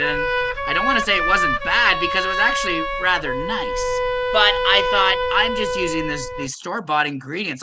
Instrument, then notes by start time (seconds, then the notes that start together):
oboe
0.00 B4
0.56 C#5
1.06 D5
1.60 C#5
3.24 B4